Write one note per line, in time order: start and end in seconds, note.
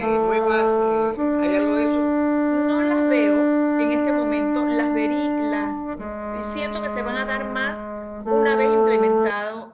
0.00 1.13 A3
1.16 5.97 D4
5.98 8.24 G#3
8.24 9.30 A3